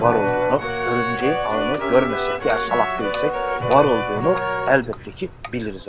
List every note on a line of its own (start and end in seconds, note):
0.00 0.59 B2
0.00 0.60 D4
0.00 0.59 F#4
0.00 0.58 B4
0.58 1.19 A#3
0.58 1.78 F#4
0.58 1.49 C#5
0.58 1.18 F#5
1.21 1.49 B3
1.21 1.80 D5
1.49 1.79 D4
1.49 1.78 B4
1.78 2.09 C#4
1.78 2.38 G4
1.78 2.08 A#4
1.78 2.40 E5
2.08 2.40 B3
2.08 2.39 B4
2.39 2.68 A#3
2.39 4.81 F#4
2.39 2.98 C#5
2.39 2.70 F#5
2.68 2.98 F#3
2.68 3.00 E5
3.00 3.60 B3
3.00 3.32 B4
3.00 3.30 D5
3.32 3.60 A#4
3.32 3.61 C#5
3.60 4.18 B2
3.60 4.20 B4
3.60 4.21 D5
4.18 4.78 F#3
4.18 4.82 A#4
4.18 4.81 C#5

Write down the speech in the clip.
var olduğunu, örümceğin ağını görmesek de eğer salak değilsek var olduğunu elbette ki biliriz